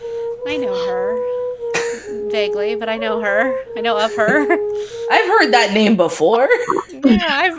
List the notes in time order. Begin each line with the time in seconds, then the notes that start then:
0.00 A#4
0.38 B4
1.58 A#4
2.03 G#4
2.82 A#4
2.96 C#5
3.06 A#4
3.24 C5
3.66 A#4
4.06 G#4
4.90 A#4
5.32 G#4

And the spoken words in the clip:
I know her vaguely, but I know her. I know of her. I've heard that name before. yeah, I've.